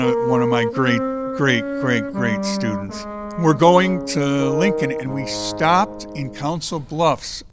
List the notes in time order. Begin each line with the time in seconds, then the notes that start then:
0.00 A#3
0.71 C4
1.42 C#4
2.12 G3
2.88 G#3
3.59 C#3
4.37 D#3
5.03 G#2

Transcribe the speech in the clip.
of one of my great, great, great, great students. We're going to Lincoln, and we stopped in Council Bluffs